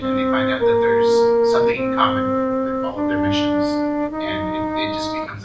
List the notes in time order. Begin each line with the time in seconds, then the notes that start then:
0.00 C4
0.59 A#3
1.74 C4
2.95 D4
4.11 D#4